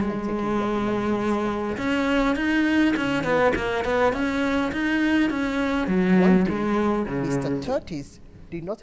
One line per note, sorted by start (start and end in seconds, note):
0.00 1.76 G#3
1.77 2.35 C#4
2.35 2.94 D#4
2.96 3.23 C#4
3.23 3.53 B3
3.55 3.84 A#3
3.84 4.13 B3
4.13 4.71 C#4
4.72 5.30 D#4
5.30 5.87 C#4
5.87 6.46 F#3
6.48 7.05 G#3
7.05 7.64 C#3